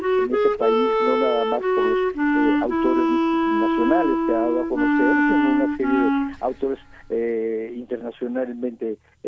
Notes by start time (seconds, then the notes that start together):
0.00 F#4
0.29 G#4
0.58 A4
1.59 F#4
2.14 D4
2.67 E4
4.73 D4
5.78 C#4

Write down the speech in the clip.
en este país, no nada más por los eh, autores nacionales que ha dado a conocer, sino una serie de autores eh, internacionalmente